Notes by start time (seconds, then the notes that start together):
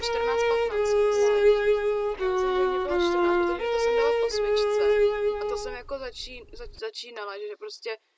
0.00 A#4
0.71 G#4
2.19 F#4
2.88 F4
3.58 A#4
4.30 G#4